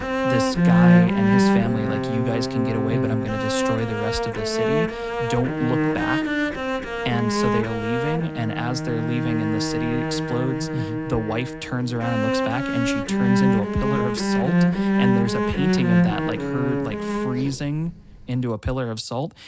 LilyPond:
\new Staff \with { instrumentName = "cello" } { \time 4/4 \tempo 4 = 110 c'4 f4 g4 c4~ | c2 c'4 ais4 | a4 ais4 dis4 dis'8 d'8 | c'8 ais8 gis4 ais4 dis4~ |
dis1~ | dis2 c'4 cis'4 | g4 gis4 g8 f8 g4 | gis8 fis8 f8 dis8 cis4 gis4 | }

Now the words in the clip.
this guy and his family like you guys can get away, but mm-hmm. I'm going to destroy the rest of the city. Don't look back. And so they are leaving. And as they're leaving and the city explodes, mm-hmm. the wife turns around and looks back and she turns into a pillar of salt. And there's a painting of that, like her like freezing into a pillar of salt.